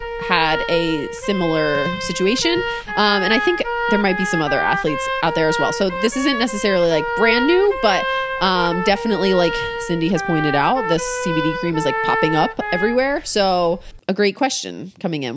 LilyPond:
\new Staff \with { instrumentName = "oboe" } { \time 4/4 \tempo 4 = 148 ais'2. c''4~ | c''2 ais'4 gis'4~ | gis'4 ais'4 gis'4 g'4 | c''4 ais'4. c''8 cis''4 |
c''4 ais'2 c''4~ | c''4 ais'8 a'8 ais'2~ | ais'4 g'4. a'8 b'4~ | b'4 a'2 gis'4 | }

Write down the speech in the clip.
had a similar situation. Um, and I think there might be some other athletes out there as well. So this isn't necessarily like brand new, but um, definitely like Cindy has pointed out, this CBD cream is like popping up everywhere. So a great question coming in.